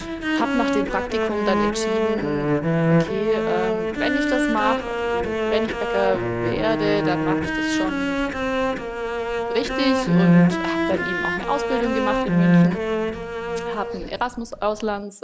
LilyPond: \new Staff \with { instrumentName = "cello" } { \time 4/4 \tempo 4 = 137 e'8 dis'8 cis'4 b8 a8 gis4 | a4 d4 e4 a4~ | a4 d'4. c'8 ais4 | a4 ais4 ais,4 dis4~ |
dis4 dis'4 cis'4 c'4 | ais2 c'4 f4 | e'4 f'4 ais4 c'4 | f4 a4 ais2 | }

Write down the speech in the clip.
habe nach dem Praktikum dann entschieden, okay, ähm, wenn ich das mache, äh, wenn ich Bäcker werde, dann mache ich das schon richtig und habe dann eben auch eine Ausbildung gemacht in München, habe ein Erasmus-Auslands.